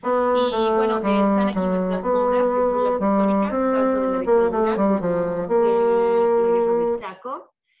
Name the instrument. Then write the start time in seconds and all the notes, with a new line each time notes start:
bassoon
0.03 B3
0.51 A3
1.02 G3
1.54 F#3
2.01 B3
2.99 G3
3.49 C4
4.25 A#3
4.51 A3
4.76 G3
5.00 F3
5.47 A#3